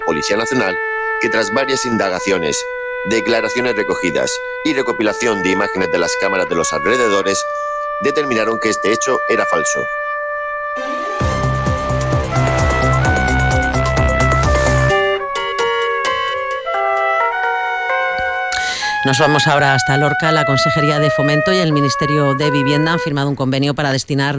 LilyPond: \new Staff \with { instrumentName = "trumpet" } { \time 4/4 \tempo 4 = 83 a'2. b'4~ | b'2. a'4 | b'4 cis''4 d''2~ | d''1~ |
d''4 e''4 fis''4 e''4 | d''4 cis''2 e''4 | fis''2 gis''4 fis''4 | e''4 dis''4 cis''4 b'4 | }